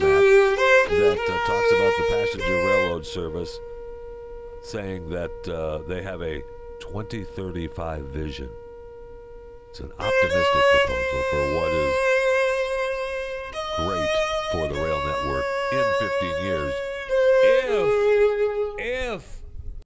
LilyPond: \new Staff \with { instrumentName = "violin" } { \time 4/4 \tempo 4 = 102 g'4 c''8 gis'8 ais'2 | c''4 ais'2.~ | ais'1~ | ais'1~ |
ais'4 c''8 cis''4 c''4.~ | c''2. dis''4~ | dis''4 cis''2.~ | cis''4 c''4 gis'2 | }